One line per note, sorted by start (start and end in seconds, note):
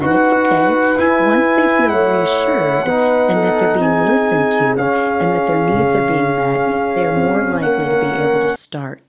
0.00 0.96 D#4
0.00 0.95 F#4
0.00 1.90 B4
0.00 0.99 F#5
0.96 2.86 E4
0.96 1.90 E4
0.96 1.88 G#5
1.88 2.84 A3
1.88 2.85 C#5
1.88 3.79 F#5
2.84 3.78 B3
2.84 4.77 D#4
2.84 3.33 B4
3.33 3.81 A4
3.78 4.73 C4
3.78 7.62 G#4
3.78 4.75 G#5
4.76 5.71 C#4
4.76 8.56 C#4
4.76 7.61 F5
5.73 6.66 C#3
6.66 7.13 C#4
7.13 7.61 C4
7.61 8.56 A#3
7.61 8.56 A#4
7.61 8.56 F#5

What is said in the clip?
and it's okay. Once they feel reassured and that they're being listened to and that their needs are being met, they are more likely to be able to start